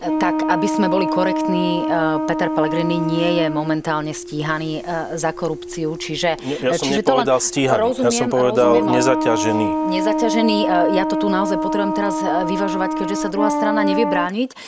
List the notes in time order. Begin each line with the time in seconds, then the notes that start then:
0.00 D#4
3.79 F4
8.55 D#4
13.32 D4